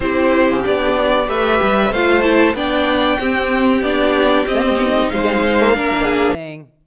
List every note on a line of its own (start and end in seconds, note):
0.00 0.64 C4
0.00 0.63 E4
0.00 1.29 G4
0.00 0.61 C5
0.63 1.28 B3
0.63 1.25 D4
0.63 1.29 D5
1.25 1.60 A3
1.25 1.89 G4
1.25 1.91 B4
1.25 1.93 E5
1.61 1.90 G3
1.90 2.53 A3
1.90 2.22 F4
1.90 2.55 C5
1.90 2.21 F5
2.21 2.54 E4
2.21 2.53 A5
2.53 3.17 B3
2.53 3.18 D4
2.53 3.19 D5
2.53 3.82 G5
3.19 3.81 C4
3.19 3.83 C4
3.19 5.11 G4
3.81 4.45 B3
3.81 4.46 D4
3.81 4.46 D5
4.46 4.78 C4
4.46 5.11 C4
4.46 5.09 D#5
4.80 5.75 D#4
5.09 5.73 G#3
5.09 5.76 C5
5.09 6.35 F5
5.73 6.35 A#3
5.73 6.35 D4
5.73 6.03 A#4
6.03 6.35 G#4